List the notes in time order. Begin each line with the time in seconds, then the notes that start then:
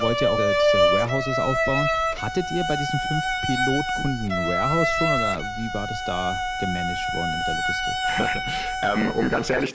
0.00 D5
1.08 E5
2.17 F#5
4.29 E5
5.39 F#5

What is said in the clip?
wollt ja auch äh, diese Warehouses aufbauen. Hattet ihr bei diesen fünf Pilotkunden ein Warehouse schon oder wie war das da gemanagt worden mit der Logistik? ähm, um ganz ehrlich